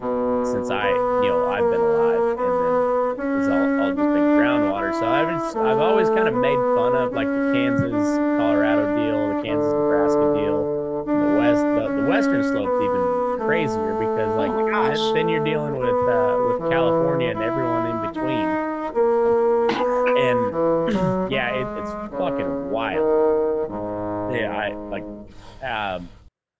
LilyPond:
\new Staff \with { instrumentName = "bassoon" } { \time 4/4 \tempo 4 = 76 b,4 b4 ais4 b4 | cis'4 d'4 e'4 a4 | b4 cis'4 d'2 | d2 d'4 cis'4 |
b4 a2. | b4 e4 e'4 dis'4 | ais4 b4 e8 fis8 gis4 | cis4 dis4 gis,2 | }